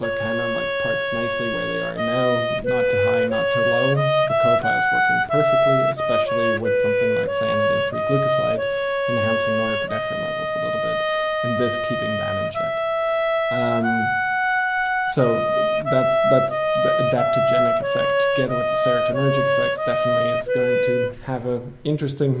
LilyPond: \new Staff \with { instrumentName = "clarinet" } { \time 4/4 \tempo 4 = 91 cis''2. dis''4 | b'4 cis''4 dis''8 e''8 fis''4 | e''4 dis''8 cis''8 b'4 cis''4 | dis''4 cis''2 dis''4~ |
dis''2. e''4~ | e''4 fis''2 dis''4 | e''4 dis''4 e''4 cis''4 | dis''4 cis''4 dis''4 b'4 | }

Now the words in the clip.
are kind of like parked nicely where they are now, not too high, not too low, Bacopa is working perfectly, especially with something like cyanidin 3 glucoside, enhancing norepinephrine levels a little bit, and this keeping that in check. Um, so that's that's the adaptogenic effect together with the serotonergic effects definitely is going to have an interesting